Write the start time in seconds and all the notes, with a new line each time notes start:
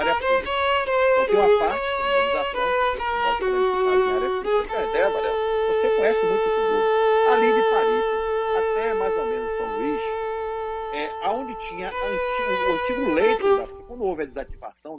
0.00 A#4
0.21 C5
0.45 C#5
0.86 C5
1.27 G#4
1.70 C#5
2.53 B4
2.99 A#4
3.40 F#4
4.44 G#4
4.68 A4
11.91 B4
13.18 A4
13.40 G4